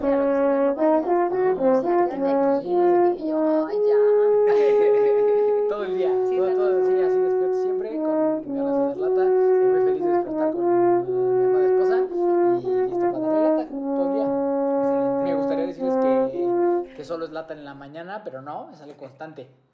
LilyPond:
\new Staff \with { instrumentName = "horn" } { \time 4/4 \tempo 4 = 114 cis'4. dis'8 f'8 fis'8 c'8 f'8 | cis'4 f'4 dis'4 gis'4~ | gis'2. fis'4~ | fis'2. dis'4 |
cis'4 fis'2 f'8 dis'8 | f'4 fis'2 f'4 | fis'8 f'8 dis'4 cis'2~ | cis'2 c'4 f'4 | }